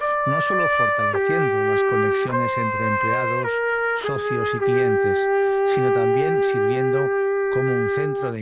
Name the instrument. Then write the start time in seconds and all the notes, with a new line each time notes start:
trumpet
0.00 D5
1.13 G4
2.31 C5
3.44 A#4
4.04 G#4
4.60 G4